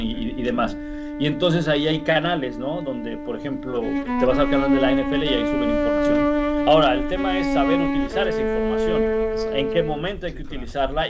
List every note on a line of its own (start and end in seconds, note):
0.00 3.81 D4
3.81 4.05 C#4
4.06 4.29 B3
4.29 5.24 C#4
5.24 7.14 D4
7.14 8.10 C#4
8.11 10.02 A3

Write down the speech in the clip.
y, y- y demás. Y entonces ahí hay canales, ¿no? Donde, por ejemplo, te vas al canal de la NFL y ahí suben información. Ahora, el tema es saber utilizar esa información en qué momento hay que Sí, claro. utilizarla